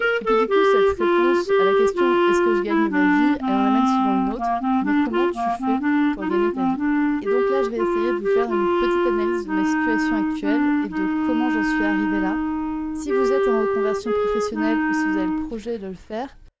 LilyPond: \new Staff \with { instrumentName = "clarinet" } { \time 4/4 \tempo 4 = 124 ais'8 a'8 g'4 f'4 g'4 | f'4. e'8 d'4 c'4~ | c'4 ais8 c'8 d'8 f'8 ais8 c'8 | d'8. dis'16 f'8 c'8 d'4 g'4 |
f'4 g'8 f'2 dis'8~ | dis'4. d'4 dis'4.~ | dis'2. g'4~ | g'4 gis'4 dis'2 | }